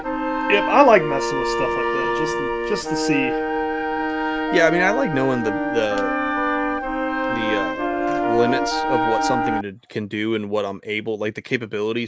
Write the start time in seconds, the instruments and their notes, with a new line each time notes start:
0.00 bassoon C4, clarinet D#4, oboe C5, flute A5
0.94 bassoon A#3, clarinet F4, oboe D5, flute A#5
2.81 bassoon D#3, clarinet D#4, oboe A#4, flute G5
3.97 bassoon D#4
4.47 flute F5
4.94 flute G5
5.41 bassoon D4
5.88 bassoon C4, clarinet D4, oboe D5
6.34 bassoon B3
6.81 bassoon C4, clarinet D#4, oboe C5
7.76 bassoon D4, clarinet F4, flute F5
8.22 oboe A#4
8.66 clarinet D#4, bassoon D#4, flute G5
9.17 clarinet D4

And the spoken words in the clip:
Yep, I like messing with stuff like that just to, just to see. Yeah, I mean, I like knowing the the the uh limits of what something can do and what I'm able, like the capability.